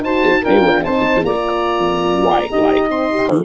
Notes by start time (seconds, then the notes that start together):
0.00 D#4 F#4 C5 A5
0.40 D4 F4 A#4 G5
0.83 C4 D#4 C5 A5
1.23 A#3 F4 D5 A#5
2.48 D#4 G4 D#5
2.89 C4 C6
3.11 G4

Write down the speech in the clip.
They they would have to do it right, like perfect.